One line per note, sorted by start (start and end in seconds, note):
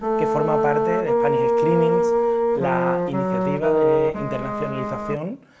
0.00 1.03 A3
1.05 2.59 A#3
2.59 3.10 F3
3.11 3.60 F#3
3.60 4.11 D#3
4.13 5.16 G#3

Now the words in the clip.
que forma parte de Spanish Screenings, la iniciativa de internacionalización